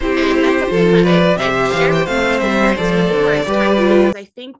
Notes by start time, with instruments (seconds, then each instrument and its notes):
0.00 cello C4, viola E4, violin G4 C5
0.65 cello F3, viola F4, violin A4
1.03 violin B4 D5
1.36 cello C3, viola G4, violin C5 E5
1.70 cello E3, violin F5
1.92 violin G5
2.06 cello A3, viola C4, violin F5
2.40 cello G3, violin E5
2.76 cello F3, viola A4, violin D5
3.11 cello D3
3.46 cello G3, viola G4, violin B4
3.77 viola F4